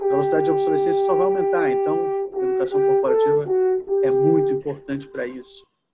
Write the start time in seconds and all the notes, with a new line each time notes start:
0.00 G4
2.32 F#4
2.71 G4
3.06 A4
3.46 F#4
3.87 G4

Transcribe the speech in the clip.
A velocidade de obsolescência só vai aumentar. Então, a educação corporativa é muito importante para isso